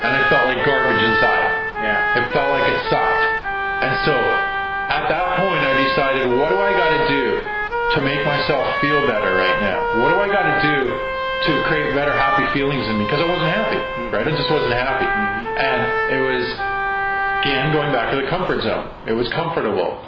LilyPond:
\new Staff \with { instrumentName = "oboe" } { \time 4/4 \tempo 4 = 105 gis'4 a'2 gis'4 | b'4 a'4 g'2~ | g'4 c''2 ais'4~ | ais'4 gis'8 ais'8 c''4 cis''4 |
c''4 ais'4 g'4 c''4~ | c''4 d''4 c''2~ | c''4 b'4 g'4 a'4~ | a'4 g'2. | }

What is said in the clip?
and I felt like garbage inside. Yeah. It felt like it sucked. And so at that point, I decided, what do I got to do to make myself feel better right now? What do I got to do to create better, happy feelings in me? Because I wasn't happy, mm-hmm. right? I just wasn't happy. Mm-hmm. And it was, again, going back to the comfort zone. It was comfortable.